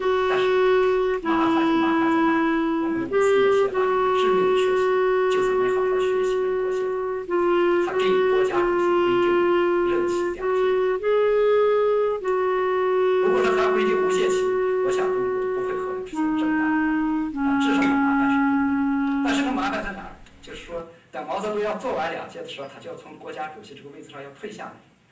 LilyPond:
\new Staff \with { instrumentName = "clarinet" } { \time 4/4 \tempo 4 = 97 fis'2 e'2~ | e'4 g'4 fis'2~ | fis'2.~ fis'8. f'16~ | f'8. fis'4 f'2~ f'16~ |
f'8. fis'4 gis'2 fis'16~ | fis'1~ | fis'2 dis'2 | cis'1 | }